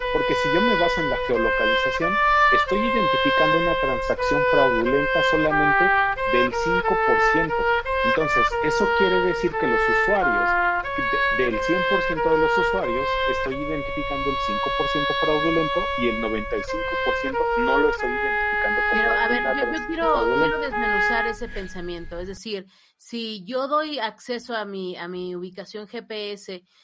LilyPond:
\new Staff \with { instrumentName = "oboe" } { \time 4/4 \tempo 4 = 90 b'2 c''4 d''4 | c''2~ c''16 b'4 c''8.~ | c''16 g'4 c''8 ais'8 a'4 ais'8 c''16~ | c''16 d''8 ais'4. a'4 f'8.~ |
f'16 cis''4 c''4 ais'4 c''8.~ | c''16 cis''2.~ cis''8.~ | cis''4 c''4 ais'4 gis'4~ | gis'2 ais'4 gis'4 | }